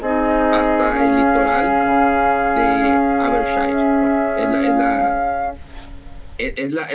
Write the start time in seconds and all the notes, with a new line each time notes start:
0.00 C4 D#4 G#4 D#5
0.90 C#4
0.97 F5
1.85 C#3
2.80 C#4
3.72 E5
4.62 F5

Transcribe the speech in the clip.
hasta el litoral de Abershire, ¿no? Es la, es la, es